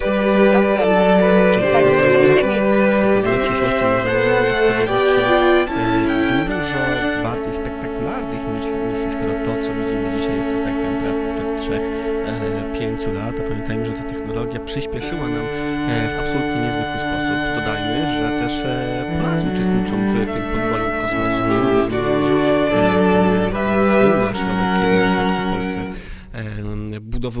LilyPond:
<<
  \new Staff \with { instrumentName = "violin" } { \time 4/4 \tempo 4 = 74 d''1 | e''4 fis''4 g''4 a''8 g''8 | fis''4 e''2.~ | e''1~ |
e''2~ e''8 fis''4.~ | fis''1~ | fis''4 e''2 d''4~ | d''4 e''4 fis''2 | }
  \new Staff \with { instrumentName = "violin" } { \time 4/4 b'4 a'8 b'8 c''4 b'4 | c''2 d''4 a'4~ | a'1~ | a'1~ |
a'1~ | a'1~ | a'2~ a'8 g'8 fis'4 | a'4 b'4 ais'2 | }
  \new Staff \with { instrumentName = "viola" } { \time 4/4 g'4 a'4 g'8 fis'8 g'4~ | g'4 a'4 g'8 f'8 e'4 | d'4 cis'2.~ | cis'1~ |
cis'2~ cis'8 d'4.~ | d'1~ | d'2 cis'4 d'4~ | d'4 g'4 cis'2 | }
  \new Staff \with { instrumentName = "cello" } { \time 4/4 g4 fis4 d4 g4 | c'4 b8 a8 b4 cis'4 | d'4 a2.~ | a1~ |
a2~ a8 d4.~ | d2.~ d8 e8 | fis8 g8 a4 a,4 d4 | fis4 g4 fis2 | }
>>